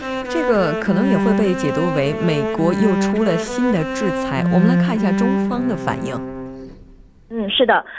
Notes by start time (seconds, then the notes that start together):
0.00 C4
0.26 B3
0.56 A3
0.86 G3
1.44 C4
2.02 A3
2.58 G3
3.17 A3
3.46 B3
3.76 C4
4.35 F3
4.96 G3
5.50 C3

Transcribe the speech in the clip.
这个可能也会被解读为美国又出了新的制裁。我们来看一下中方的反应。嗯，是的，